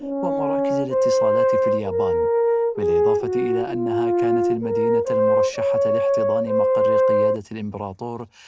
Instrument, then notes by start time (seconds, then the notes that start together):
horn
0.00 C#4
0.89 C5
1.83 A#4
2.75 G#4
3.19 F#4
3.67 F4
4.61 A#4
5.05 C5
5.53 C#5
6.46 C5